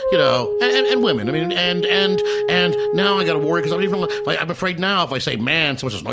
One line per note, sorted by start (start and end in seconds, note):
0.00 0.39 C5
0.39 1.19 G#4
1.21 1.61 F4
1.62 4.44 G#4